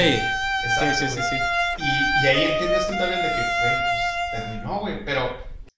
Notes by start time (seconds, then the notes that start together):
0.00 G5
1.16 F5
1.79 G5
2.33 D#5
2.91 F5